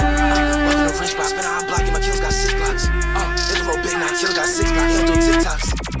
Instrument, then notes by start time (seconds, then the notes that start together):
cello
0.00 D4
0.89 G4
2.71 F4
4.53 E4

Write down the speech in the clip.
the French block, spin a hot block, and my kills got six blocks. Uh, hit the road big now, killer got six blocks. He don't do TikToks.